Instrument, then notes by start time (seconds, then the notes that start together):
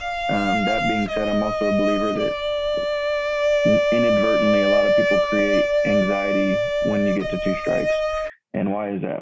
violin
0.00 F5
1.08 D#5
2.19 D5
7.20 D#5